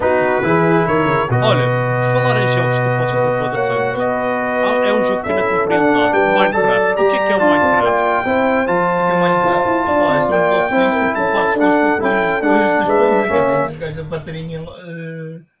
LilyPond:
<<
  \new Staff \with { instrumentName = "trumpet" } { \time 4/4 \tempo 4 = 140 b'2 cis''4 dis''4~ | dis''1~ | dis''16 fis''4 dis''2~ dis''8.~ | dis''16 e''4 fis''4 g''4 a''8.~ |
a''16 ais''4 a''4 g''4.~ g''16~ | g''16 a''2.~ a''8. | g''2 a''4 fis''4 | g''4 fis''4 e''2 | }
  \new Staff \with { instrumentName = "horn" } { \time 4/4 fis'4 gis'4 ais'4 b'4~ | b'1~ | b'16 cis''4 b'2~ b'8.~ | b'16 a'2 b'4 d''8.~ |
d''2.~ d''16 c''8.~ | c''2. d''4~ | d''4 c''8 ais'8 a'2~ | a'2 b'4 cis''4 | }
  \new Staff \with { instrumentName = "trombone" } { \time 4/4 dis'4 e'2 fis'4~ | fis'1~ | fis'1~ | fis'16 e'4 d'2 a'8.~ |
a'16 g'4 f'2 e'8.~ | e'16 f'2.~ f'8.~ | f'4 e'2 d'4 | e'4 d'2 cis'4 | }
  \new Staff \with { instrumentName = "tuba" } { \time 4/4 b4 e4 dis8 cis8 b,4~ | b,2.~ b,16 b8.~ | b16 ais4 b2~ b8.~ | b16 cis'4 d'4 g4 fis8.~ |
fis16 g4 d'8 c'8 ais4 c'8.~ | c'16 f4.~ f16 f'8 e'8 d'8 c'8 | ais4 c'4 cis'4 d'4 | cis'4 d'4 gis4 ais4 | }
>>